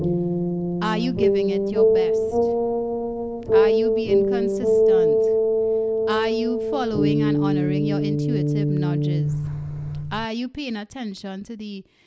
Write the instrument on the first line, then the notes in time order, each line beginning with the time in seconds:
tuba
0.00 F3
1.16 G3
1.73 A3
2.30 A#3
3.47 A3
4.06 G3
4.61 A3
6.94 D3